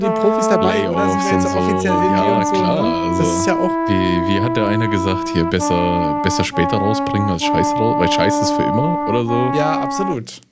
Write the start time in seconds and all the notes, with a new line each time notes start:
0.00 A3
0.91 C#4
1.85 D4
2.75 E4
5.55 D4
6.48 C#4
7.37 D4
9.22 C#4